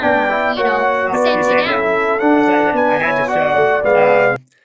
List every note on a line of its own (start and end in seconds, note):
0.00 0.57 B3
0.00 0.27 D4
0.00 0.56 D5
0.00 0.56 G5
0.29 0.56 E4
0.56 1.11 A#3
0.56 1.65 F#4
0.56 1.10 C#5
0.56 1.11 F#5
1.10 1.65 B3
1.10 1.65 B4
1.10 1.66 D5
1.65 2.20 C#4
1.65 2.20 E4
1.65 2.74 A4
1.65 2.19 E5
2.19 2.73 D4
2.19 3.01 D4
2.19 2.73 F#5
2.73 3.54 B3
2.73 3.01 B4
2.73 3.28 G#5
3.01 3.27 E4
3.01 3.30 C#5
3.27 3.81 F#4
3.27 4.36 D5
3.27 3.82 F#5
3.55 3.82 A3
3.83 4.36 G#3
3.83 4.36 B3
3.83 4.36 F5